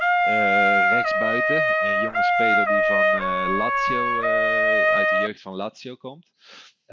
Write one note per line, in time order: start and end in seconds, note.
0.00 1.04 F5
1.04 2.09 D#5
2.13 2.66 F5
2.66 3.19 D#5
3.19 4.22 C#5
4.22 5.27 D#5